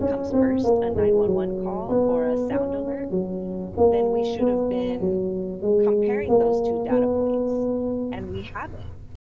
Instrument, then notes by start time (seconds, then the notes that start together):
tuba
0.00 C#4
0.32 C4
0.63 A#3
0.95 G#3
1.26 F#3
1.89 B3
2.50 C#4
3.10 F#3
3.77 A#3
4.39 B3
5.00 F#3
5.62 G#3
6.28 A#3
6.89 B3